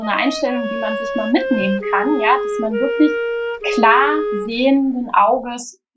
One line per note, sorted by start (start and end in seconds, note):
0.00 0.45 D#5
0.45 1.35 C#5
1.35 1.80 C5
1.80 2.69 G#4
2.69 3.60 A#4
3.60 4.50 G#4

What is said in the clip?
eine Einstellung, die man sich mal mitnehmen kann, ja, dass man wirklich klar sehenden Auges